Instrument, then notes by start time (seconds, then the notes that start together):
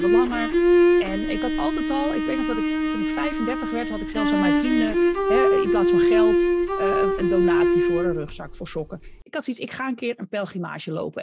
viola
0.00 F4
0.32 D#4
0.52 F4
1.06 D#4
4.14 D4
4.64 D#4
4.93 F4
5.14 G4
5.65 F4
6.67 G4
7.19 F4